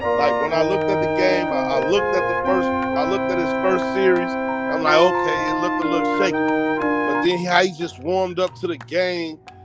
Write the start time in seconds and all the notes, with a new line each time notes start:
0.00 A#3 F4 D5 A#5
0.47 D#3 D#4 A#4 G5
1.00 D#4
1.24 D4
1.46 C4 C5
1.70 A#3
1.94 G#3 F4 G#5
2.18 A#3
2.43 C4 G5
2.94 E4
4.84 F4 A5
5.36 D#4
5.81 D4 A#4 F5
6.29 D#4 G5
6.76 D4 F4 G#5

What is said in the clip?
like when I looked at the game, I, I looked at the first, I looked at his first series. I'm like, okay, it looked a little shaky, but then how he just warmed up to the game.